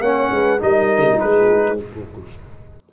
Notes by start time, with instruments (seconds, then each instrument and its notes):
0.00 tuba A#3, trombone C#4, horn C#5, trumpet F#5
0.31 tuba G#3, horn B4
0.59 tuba G3, trombone D#4, horn A#4, trumpet D#5
1.19 tuba G#3, horn G#4, trumpet B4